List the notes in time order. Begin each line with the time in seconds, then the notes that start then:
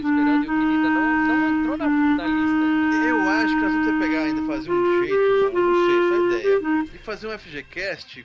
0.00 D4
0.45 D#4
1.78 D4
2.20 D#4
4.66 F4
5.07 G4
5.51 F4
6.42 G4
6.60 D#4